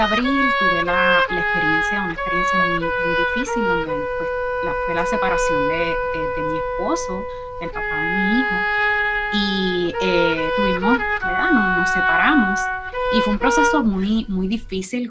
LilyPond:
\new Staff \with { instrumentName = "oboe" } { \time 4/4 \tempo 4 = 139 dis''8 cis''4. c''4 gis'4~ | gis'4 cis''4. b'4. | ais'4 b'2.~ | b'1~ |
b'2 gis'2~ | gis'2. ais'4 | b'4 ais'8 gis'8 fis'2~ | fis'2 b'4 ais'4 | }